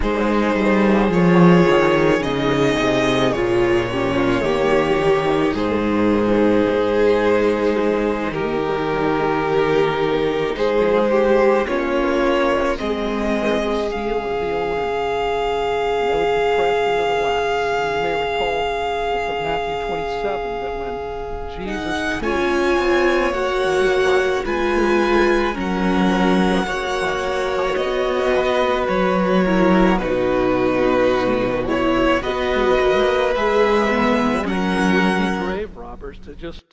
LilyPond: <<
  \new Staff \with { instrumentName = "violin" } { \time 4/4 \tempo 4 = 54 c''4 cis''4 dis''4 cis''4~ | cis''4 c''2~ c''8 ais'8~ | ais'4. c''4 cis''4 dis''8~ | dis''8 f''2.~ f''8~ |
f''2.~ f''8 fis''8 | gis''4 fis''4 gis''4 fis''4~ | fis''4 dis''4 cis''4 b'4~ | b'8 cis''8 dis''4 e''4 fis''4 | }
  \new Staff \with { instrumentName = "violin" } { \time 4/4 gis'2.~ gis'8 g'16 f'16 | g'4 gis'2~ gis'8 g'8~ | g'4. gis'8 g'8 f'4 gis'8~ | gis'1~ |
gis'1 | cis''2 b'4 ais'4 | cis''4. b'4 ais'8 fis'4~ | fis'4 b'2 ais'4 | }
  \new Staff \with { instrumentName = "viola" } { \time 4/4 dis'4 f'4 dis'4 f'8 cis'8 | ais8 dis'2.~ dis'8~ | dis'2~ dis'8 cis'4 c'8~ | c'8 cis'2.~ cis'8~ |
cis'2.~ cis'8 dis'8 | f'4 fis'4 f'4 cis'4 | fis'2~ fis'8 e'8 dis'4~ | dis'8 e'8 fis'4 gis'8 b8 cis'4 | }
  \new Staff \with { instrumentName = "cello" } { \time 4/4 gis8 g8 f8 dis8 cis8 c8 ais,4 | dis4 gis,4 gis4. dis8~ | dis4. gis4 ais4 gis8~ | gis8 cis2.~ cis8~ |
cis1 | cis'8 c'8 ais4 gis4 fis4 | ais4 b4 fis4 b,4~ | b,4 b8 ais8 gis4 fis4 | }
>>